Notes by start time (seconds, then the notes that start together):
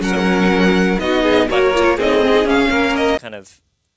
0.00 F#3 C#4 A#4 F#5
0.99 B3 D#4 F#4 D#5
1.22 G#4
1.48 A#3 F#4 A#4 C#5
1.74 F4
1.96 C4 D#4 G#4 D#5
2.20 C4
2.33 D#4
2.44 C#4 F5
2.70 A#3 A#4
2.95 D#5